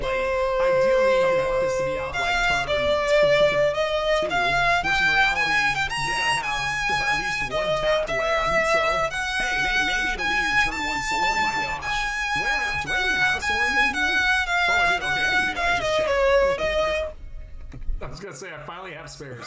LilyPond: \new Staff \with { instrumentName = "violin" } { \time 4/4 \tempo 4 = 112 c''1 | f''4 d''2 dis''4 | f''4 g''4 gis''8. g''16 ais''4 | gis''2 dis''4 e''4~ |
e''4 fis''2 gis''4 | a''2 gis''2 | fis''4 gis''4 fis''4 f''4 | fis''4 f''8 dis''8 cis''4 dis''4 | }